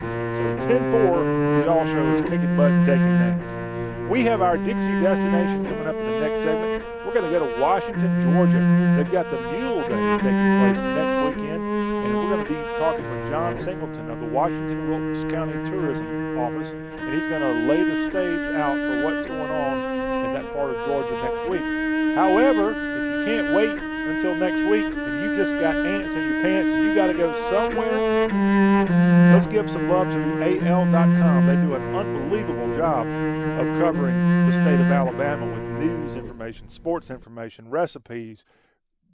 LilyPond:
\new Staff \with { instrumentName = "cello" } { \time 4/4 \tempo 4 = 53 ais,8 c8 d8 dis8 f4 ais,4 | g4 a4 ais4 f4 | ais8. gis16 g8 c'8 gis4 ais8 ais,8 | dis2. dis'4 |
d'4 c'4 ais4 dis'4 | d'4 dis'4 d'4 dis'4 | ais8 a8 g8 f8 dis4 f4 | ais,4 dis4 f4 ais,4 | }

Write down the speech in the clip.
So 10 4, the Y'all Show is kicking butt and taking names. We have our Dixie destination coming up in the next segment. We're going to go to Washington, Georgia. They've got the Mule Day taking place next weekend, and we're going to be talking with John Singleton of the Washington Wilkes County Tourism Office, and he's going to lay the stage out for what's going on in that part of Georgia next week. However, if you can't wait until next week and you've just got ants in your pants and you got to go somewhere, let's give some love to AL.com. They do an unbelievable job of covering the state of Alabama with news information, sports information, recipes,